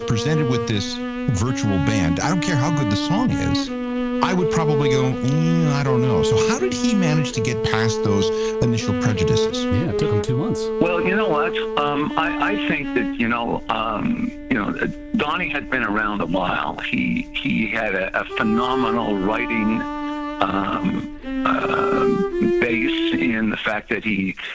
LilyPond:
\new Staff \with { instrumentName = "viola" } { \time 4/4 \tempo 4 = 82 ais4 b4 cis'4 d'4~ | d'8 cis'8 b4 a4 b4 | a4 b4 a2 | b8 a8 b8 gis8 a2~ |
a8 d'4 cis'8 d'2~ | d'1~ | d'4 g'4 d'2~ | d'4 c'8 g'4 f'8 e'4 | }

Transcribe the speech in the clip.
presented with this virtual band, I don't care how good the song is. I would probably go, eh, I don't know. So, how did he manage to get past those initial prejudices? Yeah, it took him two months. Well, you know what? Um, I, I think that you know, um, you know, Donnie had been around a while. He he had a, a phenomenal writing um, uh, base in the fact that he